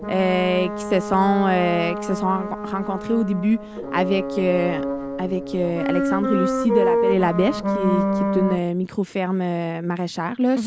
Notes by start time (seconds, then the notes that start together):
0.00 G#3
3.81 C#3
5.73 C#4
6.20 C4
6.67 A#3
7.18 G#3
7.62 G3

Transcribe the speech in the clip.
euh, qui, se sont, qui se sont ren- rencontrés au début avec, avec euh, Alexandre et Lucie de La Pelle et la Bêche, qui, qui est une euh, micro-ferme euh, maraîchère là, Mhm.